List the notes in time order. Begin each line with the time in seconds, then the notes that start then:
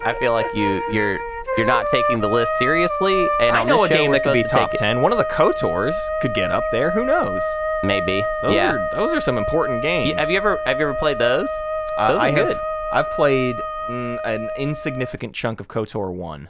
0.00 A#4
1.46 C5
1.81 D5
2.19 D#5
2.88 D5
3.61 D#5